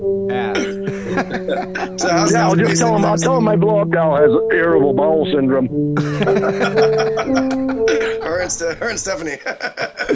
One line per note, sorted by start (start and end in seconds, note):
0.00 1.03 G3
1.08 2.07 F#3
2.07 4.14 E3
4.15 4.67 A3
4.69 5.20 G3
5.20 5.69 F#3
5.69 6.21 D3
6.24 6.71 G3
6.71 7.23 A3
7.26 7.75 C4
7.75 8.27 A3